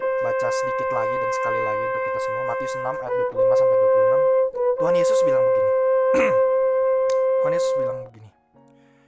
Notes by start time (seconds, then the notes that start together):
0.00 C5
3.07 B4
3.34 C5
4.54 B4
4.76 C5